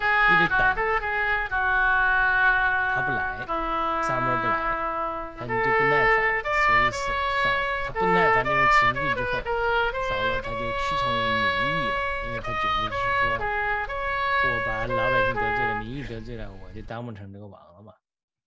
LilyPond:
\new Staff \with { instrumentName = "oboe" } { \time 4/4 \tempo 4 = 121 gis'4 fis'8 a'8 gis'4 fis'4~ | fis'2. e'4~ | e'2. a'4~ | a'4 d''4 cis''2 |
a'4 d''4 cis''8 b'8 ais'4 | c''4 cis''2.~ | cis''4 dis''4 cis''4 gis'4 | cis''2 c''4 gis'4 | }